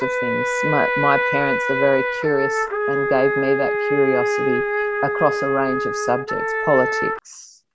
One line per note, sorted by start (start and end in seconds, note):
0.00 2.24 B4
2.24 2.69 A4
2.71 6.27 G#4
6.27 7.17 A4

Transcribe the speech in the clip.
of things. My, my parents are very curious and gave me that curiosity across a range of subjects politics,